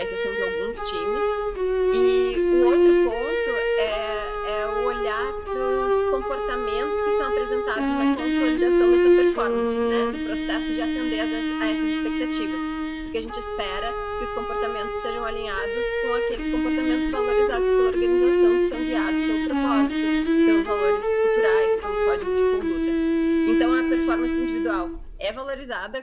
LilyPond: \new Staff \with { instrumentName = "viola" } { \time 4/4 \tempo 4 = 77 ais'4 gis'4 fis'4 f'4 | ais'4 gis'2 g'4 | gis'2 cis'8 dis'8 f'4 | ais4 dis'2.~ |
dis'4 gis'2. | ais'4 dis'4 gis'8 fis'8 f'4 | dis'4 cis'8 dis'8 e'8 gis'8 a'4 | gis'8 fis'8 e'2. | }